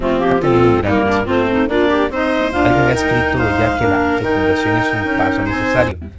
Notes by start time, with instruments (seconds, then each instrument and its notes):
0.00 bassoon F3, clarinet A3 F4, viola C4
0.19 clarinet A#3 G4
0.41 clarinet C4 A4, viola F4
0.83 bassoon G3, clarinet A#3 A#4, viola D#4
1.07 viola D4
1.25 bassoon A3, viola C4, clarinet F4 C5
1.51 clarinet D#4
1.67 bassoon A#3, clarinet D4 D5, viola F4
1.89 viola G4
2.10 bassoon C4, clarinet D#4 D#5, viola C5
2.51 bassoon D4, clarinet F4 F5
2.73 viola A#4
2.93 bassoon D#4, clarinet D#4 G5
3.37 bassoon G#3, viola C5, clarinet F5
3.78 bassoon A#3, clarinet D4, viola A#4
4.22 bassoon D#3, clarinet D#4 G5
4.64 bassoon D#4
5.05 bassoon C#4
5.46 bassoon C4, viola C5, clarinet G#5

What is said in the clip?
ha tenido un gran éxito. Alguien ha escrito ya que la fecundación es un paso necesario,